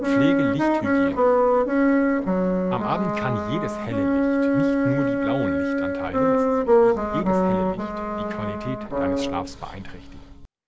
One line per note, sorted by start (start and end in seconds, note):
0.00 0.56 C#4
0.58 0.82 D#4
0.82 1.10 C#4
1.15 1.65 B3
1.65 2.21 C#4
2.25 2.78 F#3
2.78 3.88 G#3
3.88 6.11 C#4
6.12 6.66 C4
6.66 6.93 A#3
6.95 7.23 G#3
7.24 7.77 F#3
7.77 8.88 G#3
8.89 9.45 C#3